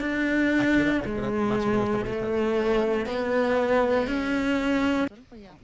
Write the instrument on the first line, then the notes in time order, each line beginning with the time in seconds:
cello
0.00 D4
1.04 G#3
2.05 A3
3.06 B3
4.07 C#4